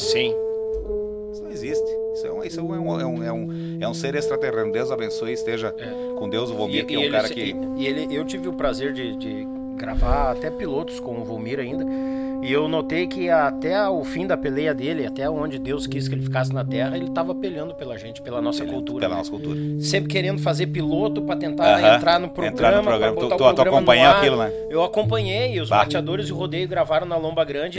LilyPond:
\new Staff \with { instrumentName = "tuba" } { \time 4/4 \tempo 4 = 72 a4 gis4 a4 e4~ | e4 a2 b4~ | b4 c'2. | b2 c'2~ |
c'2. c4 | c'4 cis'4 d'4~ d'16 d8.~ | d4 d'4. cis'8 b8 a8 | g8 e8 a4 a,4 d4 | }